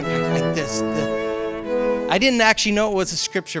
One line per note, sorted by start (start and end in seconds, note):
0.00 0.57 E3
0.00 0.58 B3
0.00 0.54 G#4
0.00 0.29 E5
0.29 0.56 D5
0.56 1.10 A2
0.56 1.64 A3
0.56 2.19 E4
0.56 1.64 C#5
1.10 1.63 A3
1.63 2.17 G#3
1.63 2.18 B3
1.63 2.18 B4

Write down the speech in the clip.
and kindness, I, this, the, I didn't actually know it was a scripture